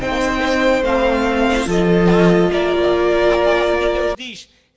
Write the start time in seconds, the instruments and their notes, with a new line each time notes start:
0.00 cello C4, viola D#4, violin C5 G5
0.81 cello A3, viola C4, violin F5
1.65 cello F3, viola F4, violin A4 D#5
2.49 cello A#3, violin A#4 D5